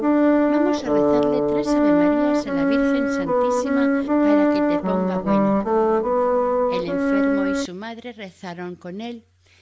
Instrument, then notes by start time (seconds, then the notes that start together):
bassoon
0.00 D4
0.85 D3
1.64 D4
2.45 C#4
3.25 B3
3.63 C#4
4.07 D4
4.82 F#3
5.25 G3
5.64 A3
6.01 B3
6.86 C#4